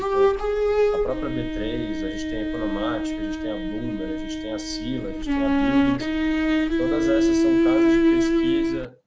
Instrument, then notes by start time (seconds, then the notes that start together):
viola
0.00 G4
0.39 G#4
1.08 D#4
5.27 C#4
6.00 D#4
6.70 E4